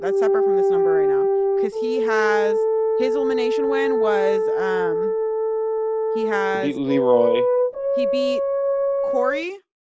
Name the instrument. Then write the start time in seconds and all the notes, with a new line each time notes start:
horn
0.00 G4
1.71 A4
6.86 B4
7.73 C#5